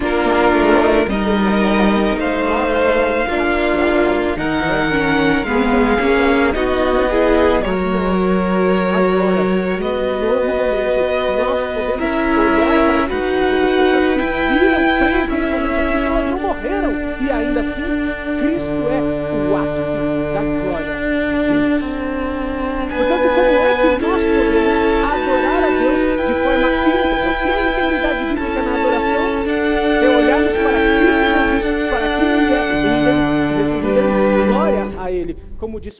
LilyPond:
<<
  \new Staff \with { instrumentName = "violin" } { \time 4/4 \tempo 4 = 55 ais'4 dis''4 f''2 | fis''4 f''4 dis''4 cis''4~ | cis''4 dis''2 e''4 | fis''4 g''4 e''4 fis''4~ |
fis''1~ | fis''4 gis''4 a''2 | g''2 a''4 fis''4 | g''4 fis''2 b'4 | }
  \new Staff \with { instrumentName = "violin" } { \time 4/4 f'4 ais'4 c''4 f'4 | ais'4 gis'4 fis'8 gis'8 ais'4~ | ais'4 b'2 ais'4 | b'2 a'2~ |
a'1~ | a'4 b'4 a'4 b'4~ | b'2 a'2~ | a'2. g'4 | }
  \new Staff \with { instrumentName = "viola" } { \time 4/4 d'4 dis'2 d'4 | dis'8 cis'8 b8 cis'8 dis'8 e'8 fis'4~ | fis'2. e'4 | fis'4 e'2 d'4~ |
d'1~ | d'2 e'4 fis'4 | e'2. d'4 | e'4 d'2. | }
  \new Staff \with { instrumentName = "cello" } { \time 4/4 ais8 a8 g4 a4 ais4 | dis4 gis8 ais8 b4 fis4~ | fis4 b2 cis'4 | dis'4 e'4 cis'4 d'4~ |
d'4 d2 d'4 | c'4 b4 cis'4 dis'4 | e'2 cis'4 d'4 | cis'4 d'4 d4 g4 | }
>>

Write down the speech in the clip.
Que a glória de Deus, a qual Davi contemplava, era imparcial, era encoberta. Ele não podia entrar no Santo dos Santos, mas nós, agora, em um novo momento, nós podemos olhar para Cristo Jesus. As pessoas que viram presencialmente a Cristo, elas não morreram, e ainda assim, Cristo é o ápice da glória de Deus. Portanto, como é que nós podemos adorar a Deus de forma íntegra? O que é integridade bíblica na adoração? É olharmos para Cristo Jesus, para quem Ele é, e rendermos, rendermos glória a Ele, como diz